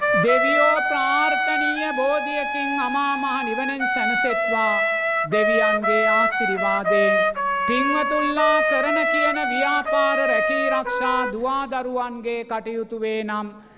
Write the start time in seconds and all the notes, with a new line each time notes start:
0.00 D5
0.27 E5
0.75 F#5
1.75 G#5
3.79 F#5
4.28 E5
5.31 D#5
5.82 E5
6.31 F#5
6.57 E5
6.84 D#5
7.35 C#5
8.36 D#5
8.85 E5
9.34 F#5
9.85 D#5
10.84 B4